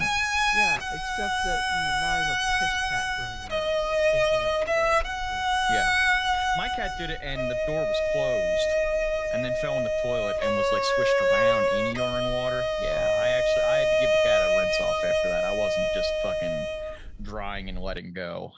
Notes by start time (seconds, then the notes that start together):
0.00 G#5
0.80 F#5
3.49 D#5
4.66 E5
5.03 F#5
7.35 D#5
10.41 C#5
11.95 D#5